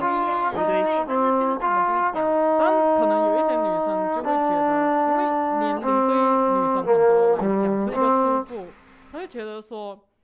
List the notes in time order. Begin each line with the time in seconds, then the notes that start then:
0.00 F4
0.56 D#4
1.07 C4
1.61 F4
2.13 D#4
4.23 D4
5.82 C4
6.85 A#3
7.40 G3
7.93 C4